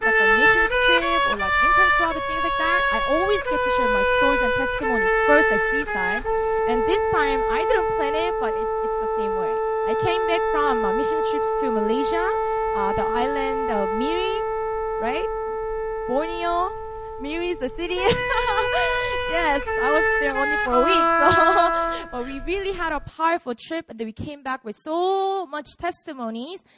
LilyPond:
\new Staff \with { instrumentName = "oboe" } { \time 4/4 \tempo 4 = 87 a'4 b'8 cis''8 d''4 cis''4~ | cis''4 b'2 a'4~ | a'8 gis'8 a'2.~ | a'1~ |
a'1~ | a'1~ | a'2 b'2~ | b'8 a'4 gis'8 e'2 | }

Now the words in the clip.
like a missions trip or like intern swap and things like that, I always get to share my stories and testimonies first at Seaside. And this time I didn't plan it, but it's, it's the same way. I came back from uh, mission trips to Malaysia, uh, the island of Miri, right? Borneo, Miri is the city. yes, I was there only for a week. So, but we really had a powerful trip and we came back with so much testimonies